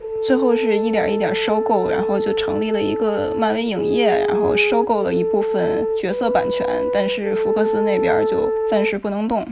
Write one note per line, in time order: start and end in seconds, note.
0.00 3.73 A4
3.73 4.88 G#4
4.90 6.05 A4
6.06 7.22 B4
7.22 8.95 A4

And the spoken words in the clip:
最后是一点一点收购，然后就成立了一个漫威影业，然后收购了一部分角色版权，但是福克斯那边就暂时不能动。